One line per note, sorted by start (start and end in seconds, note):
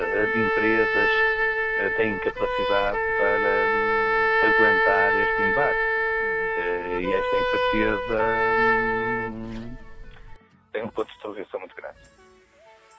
0.00 2.33 A4
2.35 2.92 B4
2.92 7.00 A4
7.03 8.17 B4
8.17 9.34 A4